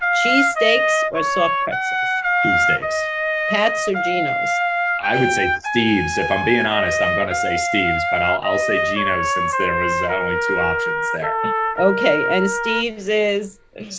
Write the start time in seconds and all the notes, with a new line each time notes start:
0.00 F5
0.55 D#5
1.13 C#5
1.70 F#5
2.23 F5
2.81 D#5
3.94 F5
5.02 G5
5.63 G#5
6.70 D#5
7.29 F5
8.42 D#5
8.95 C#5
9.52 C5
10.08 A#4
11.22 A4
11.75 A#4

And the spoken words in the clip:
Cheese steaks or soft pretzels? Cheese steaks. Pat's or Geno's? I would say Steve's. If I'm being honest, I'm going to say Steve's, but I'll, I'll say Geno's since there was uh, only two options there. Okay. And Steve's is?